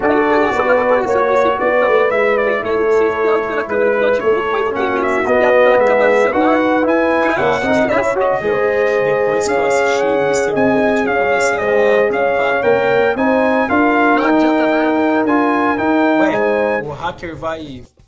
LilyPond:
<<
  \new Staff \with { instrumentName = "trumpet" } { \time 4/4 \tempo 4 = 114 d''2 cis''4 d''4 | e''8 d''8 cis''2 b'4 | cis''4 fis''8 e''8 dis''4 e''4 | fis''4 gis''4 fis''4 e''8 dis''8~ |
dis''2 f''4 fis''4 | gis''4 f''4 dis''4 f''4 | g''4 gis''4 f''4 g''4~ | g''4 gis''4 g''4 gis''4 | }
  \new Staff \with { instrumentName = "horn" } { \time 4/4 a'4 b'4 cis''4 b'4~ | b'4 a'2 b'4 | a'4 fis'2 gis'4 | b'2 cis''8 dis''8 cis''4 |
c''2 cis''2 | dis''4 cis''4 c''4 cis''4~ | cis''4 c''4 ais'2~ | ais'2. c''4 | }
  \new Staff \with { instrumentName = "trombone" } { \time 4/4 fis'1 | e'1~ | e'4 cis'4 b2 | fis'4 e'4. dis'8 e'8 fis'8 |
gis'1~ | gis'1 | ais'4 dis'4 f'4 dis'4~ | dis'4 f'4 dis'2 | }
  \new Staff \with { instrumentName = "tuba" } { \time 4/4 d'4 b4 ais4 b8 a8 | gis4 a2 gis4 | a4 ais4 b4 gis4 | dis'4 e'4 ais8 c'8 cis'4 |
gis2 cis'2 | c'4 cis'4 gis4 cis'4 | ais4 c'4 d'4 dis'4~ | dis'4 d'4 dis'4 gis4 | }
>>